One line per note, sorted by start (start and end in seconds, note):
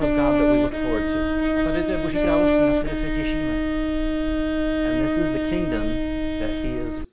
0.00 0.71 D4
0.72 2.13 D#4
2.13 2.83 D4
2.86 7.05 D#4